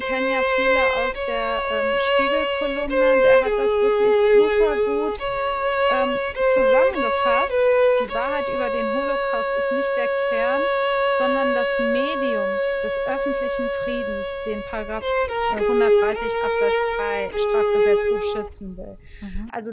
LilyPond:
\new Staff \with { instrumentName = "violin" } { \time 4/4 \tempo 4 = 104 c''2 cis''2~ | cis''4 c''4 gis'2~ | gis'4 cis''2 c''4 | cis''4 b'4 cis''2~ |
cis''1~ | cis''1~ | cis''2 c''8 ais'8 gis'4 | ais'2 gis'2 | }